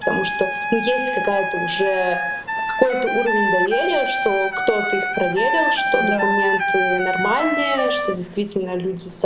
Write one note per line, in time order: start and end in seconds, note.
0.00 2.47 G#5
2.47 2.88 A5
2.89 3.06 F#5
3.06 3.26 G5
3.26 3.67 A5
3.70 4.52 G5
4.52 5.14 F#5
5.14 5.34 G5
5.36 5.76 A5
5.76 6.17 G5
6.18 6.59 A5
6.59 6.99 G5
6.99 7.38 F#5
7.38 7.76 E5
7.76 8.17 D5